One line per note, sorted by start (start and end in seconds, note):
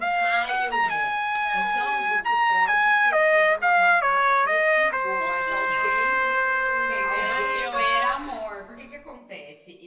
0.00 0.45 F5
0.47 0.70 F#5
0.71 0.89 A#5
0.89 2.24 G#5
2.24 2.67 A#5
2.67 3.12 G#5
3.12 3.56 D#5
3.61 4.02 F5
4.02 4.46 C#5
4.46 4.91 D#5
4.92 7.71 C5
7.72 8.17 C#5